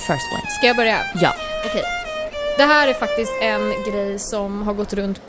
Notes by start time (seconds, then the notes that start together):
0.00 A#5
0.43 G#5
0.90 G5
1.16 F5
1.36 D#5
1.81 F5
2.04 D#5
2.32 D5
2.77 D#5
3.00 D5
3.22 C5